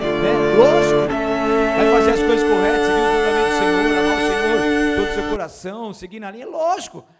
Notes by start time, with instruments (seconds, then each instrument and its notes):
0.00 cello D3, viola A3, violin F4 D5
1.06 cello A3, viola C#4, violin A4 E5
2.14 cello D4, viola D4, violin F#5